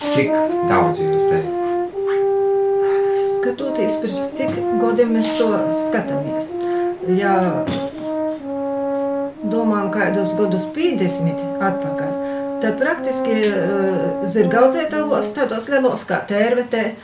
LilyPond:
\new Staff \with { instrumentName = "horn" } { \time 4/4 \tempo 4 = 125 d'8 dis'8 f'4 g'4 f'4 | g'2.~ g'8 dis'8~ | dis'8 cis'8 dis'8 f'4 dis'4.~ | dis'8 cis'8 dis'8 f'4 fis'8 f'8 dis'8 |
cis'8 dis'4 cis'2 dis'8~ | dis'2~ dis'8 cis'4.~ | cis'2. c'4 | cis'2 c'4 gis4 | }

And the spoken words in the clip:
Cik daudz jūs bija? Skatoties pirms cik gadiem mēs to skatāmies. Ja domājam, kādus gadus 50 atpakaļ, tad praktiski uh, zirgaudzētavos tādos lielos kā tērvetē